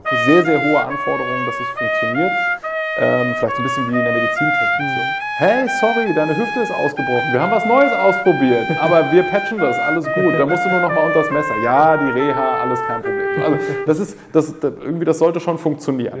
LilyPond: \new Staff \with { instrumentName = "trumpet" } { \time 4/4 \tempo 4 = 138 dis''4 f''4 cis''2 | dis''4 f''4 dis''2 | cis''4 dis''4 f''4 g''4 | gis''4 g''4 gis''2 |
g''4 f''2 g''4~ | g''2 f''4 dis''4 | f''4 d''4 c''4 ais'4 | a'2 g'2 | }